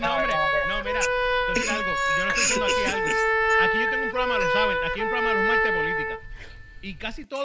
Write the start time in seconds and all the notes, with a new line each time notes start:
0.00 C#5
0.85 B4
1.65 C#5
2.49 B4
2.92 A4
4.14 B4
4.97 A4